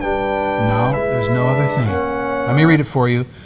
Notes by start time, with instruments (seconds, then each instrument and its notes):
0.00 tuba G3, trombone D4, horn B4, trumpet G5
0.91 tuba G#3, trombone E4, trumpet E5
1.37 trombone D4
1.86 tuba A#3, trombone C#4, horn C#5, trumpet F#5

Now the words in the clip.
no, there's no other thing. Let me read it for you